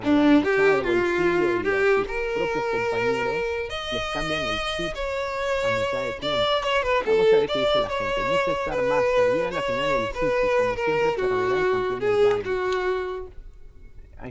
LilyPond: \new Staff \with { instrumentName = "violin" } { \time 4/4 \tempo 4 = 145 d'4 g'4 f'2 | g'4 ais'2.~ | ais'4 dis''2. | cis''2. d''4 |
cis''8 b'8 a'4 d''4 cis''4~ | cis''4 b'2 cis''4~ | cis''8 b'4. ais'4 fis'4~ | fis'4 gis'4 fis'2 | }